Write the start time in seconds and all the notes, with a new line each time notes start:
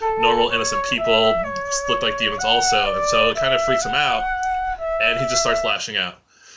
0.00 A4
0.49 C#5
0.97 E5
1.43 C#5
2.38 F#5
2.85 D5
3.35 E5
3.81 F#5
4.77 E5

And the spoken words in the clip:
normal innocent people look like demons also. And so it kind of freaks him out, and he just starts lashing out.